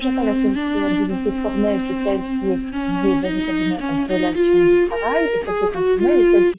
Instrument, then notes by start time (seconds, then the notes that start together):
viola
0.00 C4
0.55 D4
1.09 C4
2.72 C#4
3.23 D#4
3.80 C#4
4.09 D#4
4.34 F4
4.90 A#4
5.45 G#4
5.74 F#4
5.98 F4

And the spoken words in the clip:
j'appelle la sociabilité formelle, c'est celle qui est liée véritablement aux relations de travail, et celle qui est informelle est celle qui